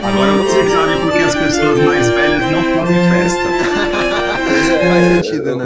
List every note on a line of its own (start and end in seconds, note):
0.00 0.43 G3
0.00 1.11 G4
0.00 0.43 D5
0.00 1.09 A#5
0.43 0.64 A3
0.43 0.66 C5
0.67 0.86 A#3
0.67 1.54 D5
0.86 1.07 C4
1.09 1.76 D4
1.09 1.32 F4
1.09 1.31 A5
1.33 1.51 E4
1.33 1.52 G5
1.51 2.38 F4
1.51 1.96 A4
1.51 1.74 F5
1.75 1.97 C4
1.75 2.84 G5
1.96 2.40 A#3
1.96 2.39 D5
2.39 2.81 C4
2.39 2.82 E4
2.39 3.69 C5
2.81 3.25 F3
2.81 4.35 F4
2.81 3.91 A5
3.27 3.49 F4
3.50 3.69 E4
3.69 3.91 D4
3.69 4.34 D5
3.91 4.12 C4
3.91 4.13 G#5
4.12 4.34 A#3
4.12 4.79 G5
4.35 4.79 C4
4.35 4.79 E4
4.35 5.21 C5
4.79 5.21 F3
4.79 5.21 F4
4.79 5.21 G#5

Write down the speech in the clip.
Agora vocês sabem porque as pessoas mais velhas não fazem festa. Pois é, Faz sentido, eu né?